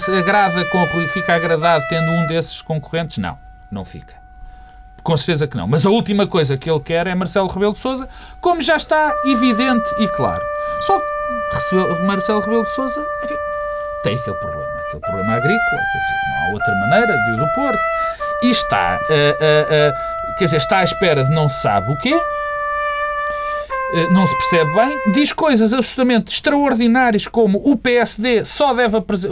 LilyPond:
\new Staff \with { instrumentName = "trumpet" } { \time 4/4 \tempo 4 = 76 d''2 e''4 fis''4~ | fis''1~ | fis''2.~ fis''8 d''8~ | d''1~ |
d''2. e''8 f''8 | g''4 f''4 e''4 d''4~ | d''4 e''2. | d''2 c''2 | }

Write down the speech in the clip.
agrada com fica agradado tendo um desses concorrentes? Não, não fica. Com certeza que não. Mas a última coisa que ele quer é Marcelo Rebelo de Sousa, como já está evidente e claro. Só que Marcelo Rebelo de Sousa, enfim, tem aquele problema, aquele problema agrícola, quer dizer, não há outra maneira de o depor. E está, uh, uh, uh, quer dizer, está à espera de não se sabe o quê, não se percebe bem, diz coisas absolutamente extraordinárias como o PSD só deve